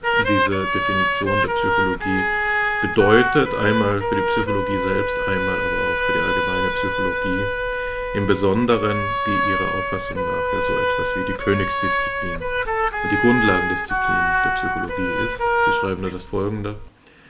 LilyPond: \new Staff \with { instrumentName = "oboe" } { \time 4/4 \tempo 4 = 121 ais'8 c''8 cis''4. c''8 ais'4 | gis'2 fis'4 b'4 | ais'4 b'2.~ | b'1~ |
b'4. cis''2~ cis''8~ | cis''8 b'2~ b'8 cis''4~ | cis''4 b'8 a'8 gis'2 | fis'2 b'4 ais'4 | }